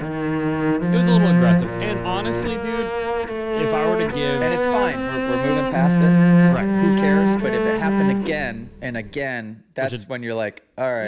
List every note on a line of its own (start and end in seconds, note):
0.00 0.80 D#3
0.80 1.63 F3
1.63 2.45 A#2
2.45 3.28 A#3
3.28 4.10 A3
4.10 4.91 B3
4.91 5.73 C4
5.74 6.56 F3
6.57 7.39 G3
7.39 7.80 A3
7.80 8.22 G3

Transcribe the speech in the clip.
It was a little aggressive. And honestly, dude, if I were to give and it's fine. We're, we're moving past it. Right. Who cares? But if it happened again and again, that's is- when you're like, all right.